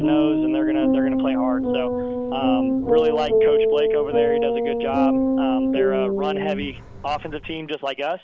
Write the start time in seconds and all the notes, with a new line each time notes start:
0.00 D#4
0.80 C4
1.63 B3
2.42 C4
2.85 A#3
3.27 A3
4.11 A#3
4.93 C4
5.74 G3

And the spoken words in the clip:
nosed and they're gonna they're gonna play hard. So. Um, really like Coach Blake over there. He does a good job. Um, they're a run heavy offensive team just like us.